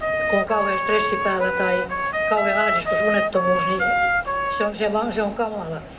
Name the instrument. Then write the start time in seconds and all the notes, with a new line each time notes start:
trumpet
0.00 D#5
0.48 C#5
1.39 B4
1.89 C#5
2.12 D#5
2.36 E5
2.85 D#5
3.34 C#5
3.79 F5
4.25 C#5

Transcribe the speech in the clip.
kun on kauhean stressi päällä tai kauhean ahdistus, unettomuus, niin se on, se, se on kamala,